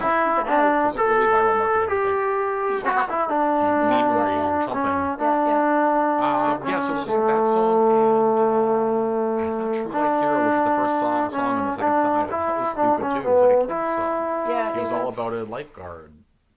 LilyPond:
\new Staff \with { instrumentName = "trombone" } { \time 4/4 \tempo 4 = 127 e'4 d'4 a'2 | g'2 fis'8 e'8 d'4~ | d'2 cis'4 d'4~ | d'2 cis'4 a4~ |
a1~ | a4 d'2. | cis'4 d'4 e'4 d'8 cis'8 | b4 e'2. | }